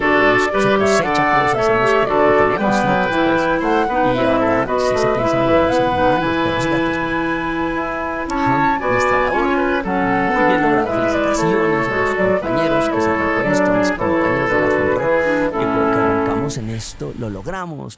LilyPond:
<<
  \new Staff \with { instrumentName = "flute" } { \time 4/4 \tempo 4 = 116 d''4. e''8 fis''4 e''4 | d''4 g''2 fis''4 | e''4 dis''4 e''4 fis''4 | gis''1 |
a''4 gis''2 fis''4~ | fis''4 e''8 d''8 cis''4. d''8 | e''4 cis''4 d''4 cis''4 | b'2 a'2 | }
  \new Staff \with { instrumentName = "oboe" } { \time 4/4 a'4 b'8 cis''8 d''4 cis''4 | a'4 b'2 c''8 b'8~ | b'8 a'8 b'2.~ | b'1 |
cis''4 d''4 cis''8 b'8 a'4~ | a'4 b'4 a'2 | b'4 a'4. gis'8 a'4~ | a'4 gis'4 e'2 | }
  \new Staff \with { instrumentName = "clarinet" } { \time 4/4 fis'4 g'4 a'4. g'8 | fis'4 b4 e'4. dis'8 | e'4 fis'4 e'4. dis'8 | e'1~ |
e'4 fis'4 f'4 cis'4 | d'4 e'2 fis'4 | e'2 d'4 e'4 | fis'4 e'8 d'8 cis'2 | }
  \new Staff \with { instrumentName = "bassoon" } { \time 4/4 d'4 g4 d4 a4 | d4 g8 fis8 e4 a8 b8 | c'4 b8 a8 gis8 e8 b4 | e2. e'4 |
cis'4 b4 cis'4 fis4 | b8 a8 gis4 a4 gis8 fis8 | gis4 a8 gis8 fis4 e4 | d4 e4 a,2 | }
>>